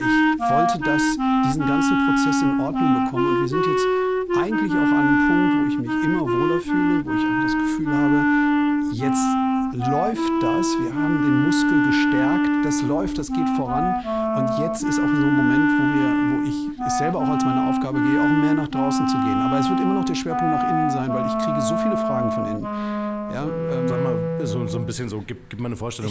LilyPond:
\new Staff \with { instrumentName = "clarinet" } { \time 4/4 \tempo 4 = 77 dis'8 ais8 dis'8 c'8 cis'4. c'8 | f'8 fis'4 f'16 dis'16 d'4. dis'8 | f'8 d'8 dis'4 d'4. c'8~ | c'8 b8 e'4 d'2~ |
d'4 c'8 b8 a4 d'4~ | d'4. b8 c'4 d'4 | c'2 b4 a4~ | a4 gis4 e2 | }